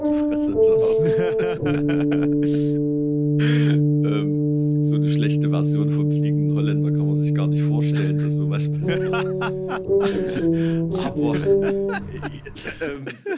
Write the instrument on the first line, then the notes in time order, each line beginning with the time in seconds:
tuba
0.00 D4
0.54 A3
1.61 D3
8.82 F#3
9.87 G3
10.14 F#3
10.38 E3
10.90 F#3
11.14 D3
11.44 G3